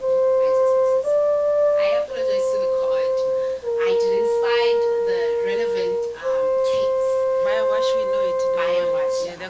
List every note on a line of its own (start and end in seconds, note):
0.00 1.03 C5
1.03 2.07 D5
2.08 3.63 C5
3.63 6.21 A#4
6.21 9.31 C5